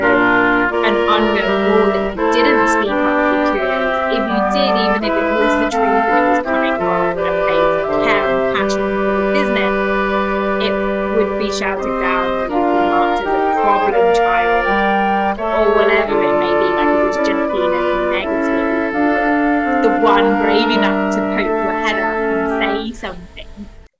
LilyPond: <<
  \new Staff \with { instrumentName = "flute" } { \time 4/4 \tempo 4 = 84 ais'4 d''4 e''4 c''4 | d''4 e''4 d''4 e''4 | f''4 e''4 d''4 e''4 | d''1~ |
d''8 dis''4 f''4 g''4 f''8~ | f''8 g''4 e''4 d''4.~ | d''4. e''4 f''4.~ | f''4 e''2. | }
  \new Staff \with { instrumentName = "oboe" } { \time 4/4 f'4 ais'2 a'4 | g'2~ g'8 a'8 b'4 | a'4 g'8 a'8 b'4 c''4 | b'1~ |
b'8 c''4 ais'4. c''8 d''8~ | d''4. cis''4 a'4.~ | a'8 b'4 a'2~ a'8 | ais'2 a'4. g'8 | }
  \new Staff \with { instrumentName = "clarinet" } { \time 4/4 d'4 f'4 g'4 e'4 | d'4 c'4 b4 e'8 d'8 | c'8 d'8 e'8 f'8 g'2~ | g'1~ |
g'4. f'4 g'8 a'16 gis'16 ais'8~ | ais'4. a'8 g'8 f'4. | e'8 f'4 e'4 d'4.~ | d'2. cis'4 | }
  \new Staff \with { instrumentName = "bassoon" } { \time 4/4 ais,4 ais8 a8 g4 a4 | b4 c'4 g4 gis4 | a8 b8 c'8 f4 e8 d8 c8 | g1~ |
g8 c'4 d'4 dis'4 ais8~ | ais8 g4 a4 d4 d'8 | cis'8 b4 cis'4 d'4 c'8 | ais8 a8 g4 a2 | }
>>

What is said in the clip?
of an unwritten rule that you didn't speak up because if you did, even if it was the truth and it was coming from a place of care and passion for the business, it would be shouted down or you'd be marked as a problem child or whatever it may be. Like it was just seen as negative if you were the one brave enough to poke your head up and say something